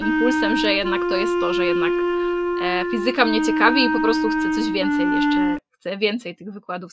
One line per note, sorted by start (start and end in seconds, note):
0.00 0.77 D#4
0.82 3.19 F4
3.19 4.79 D#4
4.79 5.59 D4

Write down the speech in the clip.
impulsem, że jednak to jest to, że jednak e, fizyka mnie ciekawi i po prostu chcę coś więcej jeszcze, chcę więcej tych wykładów